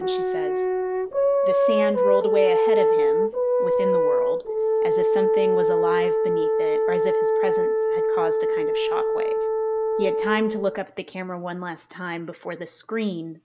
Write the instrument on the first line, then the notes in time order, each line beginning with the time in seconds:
horn
0.00 F#4
1.11 C#5
1.94 B4
2.20 A4
3.33 B4
4.45 A4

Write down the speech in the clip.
And she says, The sand rolled away ahead of him within the world, as if something was alive beneath it, or as if his presence had caused a kind of shockwave. He had time to look up at the camera one last time before the screen,